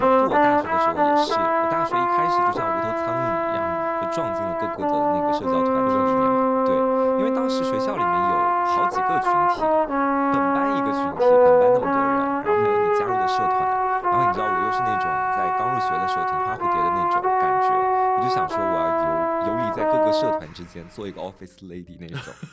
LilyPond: \new Staff \with { instrumentName = "trombone" } { \time 4/4 \tempo 4 = 94 c'8 d'8 e'8 d'8 e'4 f'4 | e'2.~ e'8 d'8~ | d'8 c'2.~ c'8~ | c'8 f'4. fis'8 f'8 dis'8 cis'8~ |
cis'4. b4 cis'4 gis'8~ | gis'8 fis'4. f'8 fis'4.~ | fis'2 f'4 fis'4~ | fis'4 e'2 dis'4 | }